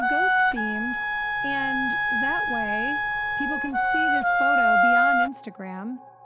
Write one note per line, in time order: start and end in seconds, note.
0.00 0.53 F#5
0.55 3.70 G#5
3.71 4.22 F#5
4.22 5.27 F5